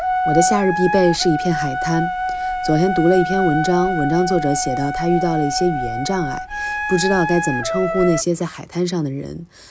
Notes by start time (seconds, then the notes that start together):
0.00 F#5
0.57 G#5
1.18 F#5
6.47 G#5
7.62 E5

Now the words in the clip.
我的夏日必备是一片海滩。昨天读了一篇文章，文章作者写到他遇到了一些语言障碍，不知道该怎么称呼那些在海滩上的人，